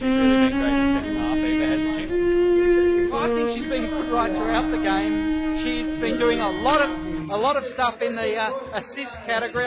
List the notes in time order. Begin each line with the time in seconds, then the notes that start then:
0.00 C4
0.50 C#4
1.03 D#4
2.09 F4
3.12 A#3
3.61 D#4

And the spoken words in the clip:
She's really been great in the second half, Eva, hasn't she? Well, I think she's been good right throughout the game. She's been doing a lot of a lot of stuff in the uh, assist category.